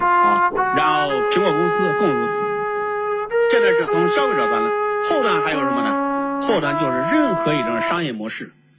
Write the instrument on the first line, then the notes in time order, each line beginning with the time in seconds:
trombone
0.00 F4
0.56 F#4
1.09 G#4
3.30 A#4
3.87 G#4
5.51 C#4
6.62 E4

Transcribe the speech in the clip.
啊，然后苹果公司更如此。这呢是从消费者端的，后端还有什么呢？后端就是任何一种商业模式。